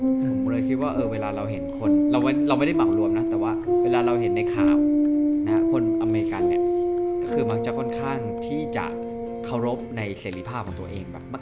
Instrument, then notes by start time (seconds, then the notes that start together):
tuba
0.00 C4
0.94 C#4
1.82 D4
2.72 E4
3.66 F4
4.55 D4
5.45 E4
6.38 F4
7.27 A#3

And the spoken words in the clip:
ผมเลยคิดว่าเออเวลาเราเห็นคน เราเราไม่ได้เหมารวมนะ แต่ว่าเวลาเราเห็นในข่าวนะฮะคนอเมริกันเนี่ยก็คือมักจะค่อนข้างที่จะเคารพในเสรีภาพของตัวเองแบบ